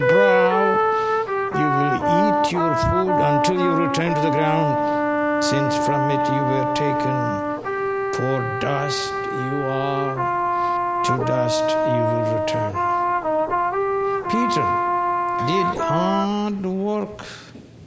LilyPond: \new Staff \with { instrumentName = "trombone" } { \time 4/4 \tempo 4 = 118 b'4 a'4. g'8 fis'4 | d'4 e'4 d'4 cis'4 | d'1~ | d'2. g'4~ |
g'1 | f'2 dis'2~ | dis'4 f'4 dis'8 f'8 g'4 | f'2. e'4 | }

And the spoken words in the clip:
brow, you will eat your food until you return to the ground, since from it you were taken. For dust you are, to dust you will return. Peter did hard work,